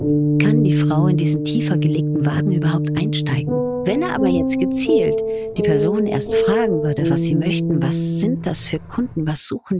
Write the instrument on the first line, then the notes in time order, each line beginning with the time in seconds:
tuba
0.00 D3
3.47 B3
4.16 C4
4.85 A3
5.55 G#3
6.28 A3
6.98 E3